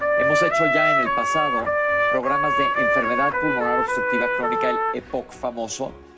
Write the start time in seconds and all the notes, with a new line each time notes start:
0.00 D5
0.50 E5
1.05 C#5
1.65 D5
2.23 C#5
2.75 D5
3.03 C#5
3.32 B4
3.60 A4
3.87 B4
4.42 A4